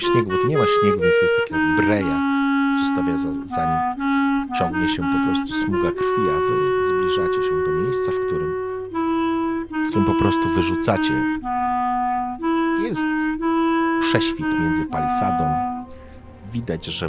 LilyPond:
\new Staff \with { instrumentName = "clarinet" } { \time 4/4 \tempo 4 = 121 f'8 fis'8 gis'4 ais'4 dis'4 | cis'2. b4 | cis'4 b8 dis'8 cis'4 dis'8 f'8 | fis'1~ |
fis'2 e'4. dis'8 | e'2 dis'4 b4~ | b4 e'4 dis'4 e'4~ | e'4 dis'4 b2 | }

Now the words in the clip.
śniegu, bo tu nie ma śniegu, więc to jest taka breja, zostawia za, za nim. Ciągnie się po prostu smuga krwi, a wy zbliżacie się do miejsca, w którym, w którym po prostu wyrzucacie. Jest prześwit między palisadą. Widać, że